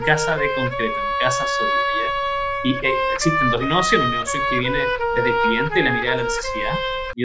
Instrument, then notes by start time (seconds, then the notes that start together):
oboe
0.00 A#4
0.36 C5
0.70 C#5
2.83 C5
3.20 D5
3.59 D#5
4.26 C#5
4.63 B4
4.99 A#4
5.70 G#4
6.06 A#4
6.43 C5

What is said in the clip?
casa de concreto, mi casa sólida, ¿ya? Y eh, existen dos innovaciones, una innovación que viene desde el cliente, la mirada de la necesidad, y